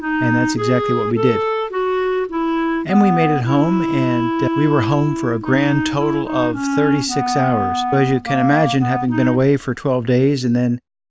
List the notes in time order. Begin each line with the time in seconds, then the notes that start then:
0.00 D#4
0.56 G#4
1.14 A4
1.70 F#4
2.29 E4
2.85 B3
3.43 E4
5.41 D#4
5.97 E4
6.24 D#4
6.52 C#4
7.07 B3
8.23 A#3
8.78 B3
9.08 D#4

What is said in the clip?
and that's exactly what we did. And we made it home, and uh, we were home for a grand total of 36 hours. So as you can imagine, having been away for 12 days and then